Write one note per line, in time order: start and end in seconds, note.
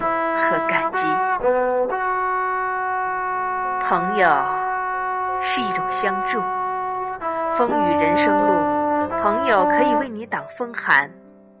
0.00 0.92 E4
0.92 1.40 F#4
1.41 1.88 B3
1.90 7.20 F#4
7.20 7.68 E4
7.70 9.10 D4
9.10 9.57 E4
9.57 10.04 D4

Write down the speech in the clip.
和感激。朋友是一种相助，风雨人生路，朋友可以为你挡风寒，